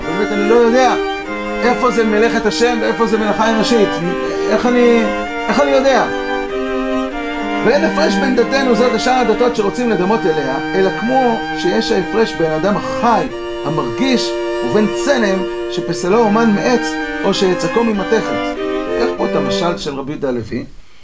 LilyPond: <<
  \new Staff \with { instrumentName = "violin" } { \time 4/4 \tempo 4 = 97 f''4 g''4 f''2 | g''2.~ g''8 f''8~ | f''4. g''4 dis''4 f''8~ | f''8 g''4 f''2 g''8~ |
g''1~ | g''4 gis''8 ais''2~ ais''8~ | ais''2 g''2 | gis''4 g''8 f''8 dis''4 d''4 | }
  \new Staff \with { instrumentName = "violin" } { \time 4/4 ais'8 gis'8 g'4 c''4 ais'4~ | ais'4. d''4 g'4 c''8~ | c''8 ais'8 gis'8 g'2 ais'8~ | ais'4. c''4 ais'4.~ |
ais'1~ | ais'8 c''4 d''2~ d''8~ | d''2 ais'2 | c''4 d''4 g'8 a'8 b'4 | }
  \new Staff \with { instrumentName = "viola" } { \time 4/4 g'8 f'8 dis'2 d'4 | dis'4. d'4 dis'4.~ | dis'8 d'2 c'4 d'8~ | d'8 dis'2 d'4 dis'8~ |
dis'1~ | dis'4. f'2~ f'8~ | f'2 dis'2~ | dis'4 d'4 dis'8 f'8 g'4 | }
  \new Staff \with { instrumentName = "cello" } { \time 4/4 d'4 dis'4 gis4 ais4 | dis'4 d'8 c'8 b8 c'8 ais8 gis8~ | gis8 ais4 b4 c'4 ais8 | gis8 g4 gis4 ais4 dis8~ |
dis2.~ dis8 dis'8~ | dis'8 c'4 ais2~ ais8~ | ais2 dis4 dis'8 d'8 | c'4 b4 c'4 g4 | }
>>